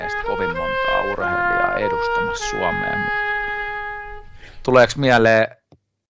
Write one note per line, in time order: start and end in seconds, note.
0.00 0.24 G#4
0.24 0.54 A#4
0.54 1.16 C5
1.19 1.80 F4
1.80 2.39 A#4
2.39 4.25 G#4